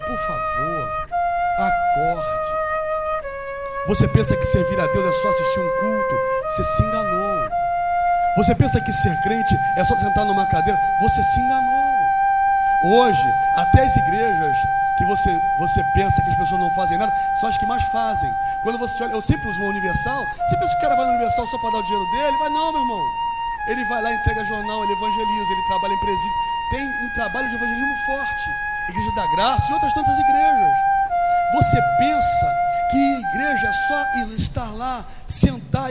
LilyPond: \new Staff \with { instrumentName = "flute" } { \time 4/4 \tempo 4 = 56 dis''4 f''4 dis''4 cis''4 | c''2 dis''4 f''4 | g''1~ | g''1~ |
g''2 gis''4 f''4 | ais''2 gis''4 ais''4~ | ais''4 gis''2 ais''8 gis''8 | g''4 f''2 g''4 | }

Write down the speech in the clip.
Por favor, acorde. Você pensa que servir a Deus é só assistir um culto? Você se enganou. Você pensa que ser crente é só sentar numa cadeira? Você se enganou. Hoje, até as igrejas que você, você pensa que as pessoas não fazem nada, são as que mais fazem. Quando você olha, eu sempre uso uma Universal, você pensa que o cara vai na Universal só para dar o dinheiro dele? Vai não, meu irmão. Ele vai lá, entrega jornal, ele evangeliza, ele trabalha em presídio. Tem um trabalho de evangelismo forte. Igreja da Graça e outras tantas igrejas. Você pensa que igreja é só estar lá, sentar